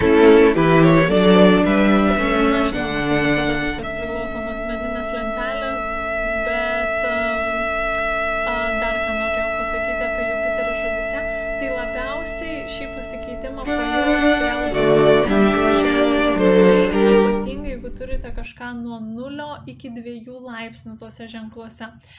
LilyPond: <<
  \new Staff \with { instrumentName = "violin" } { \time 4/4 \tempo 4 = 110 a'4 b'8 cis''8 d''4 e''4~ | e''4 fis''2 e''4~ | e''1~ | e''1~ |
e''1~ | e''1~ | e''4 fis''2 d''4 | e''4 d''4 c''4 ais'4 | }
  \new Staff \with { instrumentName = "violin" } { \time 4/4 e'4 g'4 a'4 b'4 | a'1~ | a'1~ | a'1~ |
a'1~ | a'1~ | a'2. fis'4 | g'2 a'4 g'4 | }
  \new Staff \with { instrumentName = "viola" } { \time 4/4 cis'4 e'4 d'2 | cis'4 d'2 cis'4~ | cis'1~ | cis'1~ |
cis'1~ | cis'1~ | cis'4 d'2 a4 | d'1 | }
  \new Staff \with { instrumentName = "cello" } { \time 4/4 a4 e4 fis4 g4 | a4 d2 a4~ | a1~ | a1~ |
a1~ | a1~ | a4 d'2 d4 | g8 a8 ais4 fis4 g4 | }
>>